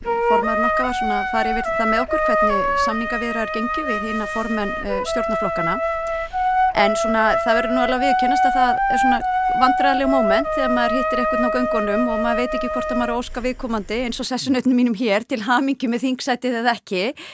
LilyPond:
\new Staff \with { instrumentName = "flute" } { \time 4/4 \tempo 4 = 145 ais'4 dis''4 fis''2 | e''4 dis''4 cis''4 dis''4~ | dis''2.~ dis''8. b'16~ | b'16 e''2. fis''8.~ |
fis''16 e''2. fis''8.~ | fis''4~ fis''16 g''4 fis''4.~ fis''16~ | fis''16 e''4 dis''2~ dis''8.~ | dis''1 | }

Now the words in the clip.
formaður nokka var svona farið yfir það með okkur hvernig samningaviðraður gengju við hérna formen uh, stjórnaflokkana. En svona það verður nú alveg viðkennast að það er svona vandræðileg móment þegar maður hittir eitthvað á göngunum og maður veit ekki hvort að maður er óska viðkomandi eins og sessunötnum mínum hér til hamingi með þingsætið eða ekki.